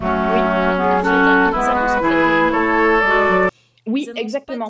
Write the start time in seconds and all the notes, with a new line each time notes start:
0.00 F#3 A3 C#4 F#4
0.76 B3 G#4
1.02 C#4 F#4 A4
1.51 G#3 B3 E4 B4
1.75 F#4
1.99 E3 E4 G#4
2.51 A3 A4 C#5
3.01 G#3 F#4 D5
3.29 F#3